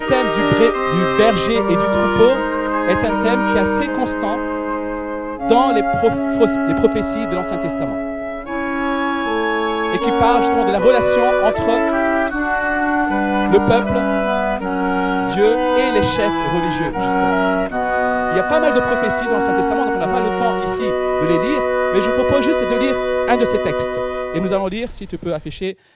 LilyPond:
<<
  \new Staff \with { instrumentName = "flute" } { \time 4/4 \tempo 4 = 78 dis''2 d''4 c''4 | ais'4 c''2 f''4 | e''2. gis''4~ | gis''4 fis''4 d''4 e''4 |
fis''2 e''4 fis''4~ | fis''4 gis''4 fis''8 e''8 dis''4~ | dis''8 e''8 fis''2 dis''4~ | dis''1 | }
  \new Staff \with { instrumentName = "oboe" } { \time 4/4 ais'4 c''4 ais'4. gis'8 | ais'4 gis'2.~ | gis'2. cis''4~ | cis''2 b'4 a'8 g'8 |
fis'4 b'8 ais'8 b'4 ais'4 | b'2 ais'4 fis'4~ | fis'2 ais'4 b'4~ | b'1 | }
  \new Staff \with { instrumentName = "clarinet" } { \time 4/4 g'2~ g'8 f'8 dis'4~ | dis'2. cis'4~ | cis'2. e'4~ | e'4 cis'4 fis'4 e'4 |
d'2 cis'8 b8 cis'4 | dis'4 e'8 dis'8 cis'4 b4~ | b4 cis'4 fis'2~ | fis'1 | }
  \new Staff \with { instrumentName = "bassoon" } { \time 4/4 dis'8 d'8 c'4 g4 gis4 | g4 gis2 cis'4~ | cis'4 cis2 cis'4 | a4 ais4 b4 cis'4 |
d'4 g2 fis4 | b4 e4 fis4 b,4 | b4 ais4 fis4 b4~ | b1 | }
>>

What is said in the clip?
thème du, berger et du troupeau est un thème qui est assez constant dans les prophéties de l'Ancien Testament. Et qui parle justement de la relation entre le peuple, Dieu et les chefs religieux, justement. Il y a pas mal de prophéties dans l'Ancien Testament, donc on n'a pas le temps ici de les lire, mais je vous propose juste de lire un de ces textes. Et nous allons lire, si tu peux afficher,